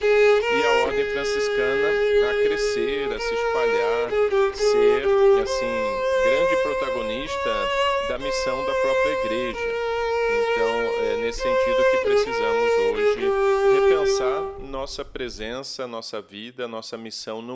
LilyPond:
\new Staff \with { instrumentName = "violin" } { \time 4/4 \tempo 4 = 132 gis'4 ais'4 gis'2~ | gis'2. ais'4~ | ais'4 gis'8 g'8 gis'4 g'4 | c''1 |
cis''2 c''2~ | c''4 ais'2.~ | ais'4 c''4. gis'8 ais'4~ | ais'8 gis'8 g'2. | }